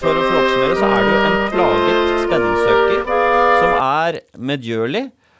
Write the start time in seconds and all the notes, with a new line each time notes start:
0.01 C4 G4 C5 D#5
0.75 G3 A#4
1.51 A3 F4 C5
2.28 A#3 A#4 D5
2.66 G4
3.04 B3 G#4 D5 F5